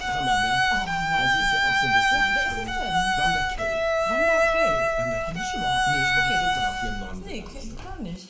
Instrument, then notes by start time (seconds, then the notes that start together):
violin
0.00 F#5
0.86 G5
2.67 F#5
3.58 E5
5.34 F#5